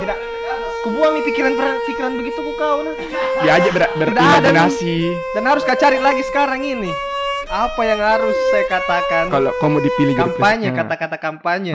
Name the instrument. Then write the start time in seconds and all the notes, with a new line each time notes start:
violin
0.00 A#4
3.10 C5
3.74 A#4
4.99 C5
6.84 C#5
7.46 D#5
8.10 C5
8.69 C#5
9.30 B4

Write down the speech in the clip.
Tidak. Kubuang nih pikiran pikiran begitu ku kau nah. Diajak ber, berimajinasi. Dan harus kau cari lagi sekarang ini. Apa yang harus saya katakan? Kalau kau mau dipilih jadi kampanye, kata-kata kampanye.